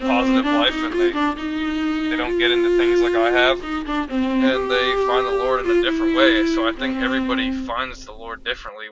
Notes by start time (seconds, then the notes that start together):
0.00 C4
0.43 D4
0.68 D#4
0.92 F4
1.13 D4
1.36 D#4
2.25 F4
3.63 D#4
3.86 D4
4.08 C4
4.52 G4
5.64 F4
5.85 E4
6.77 C4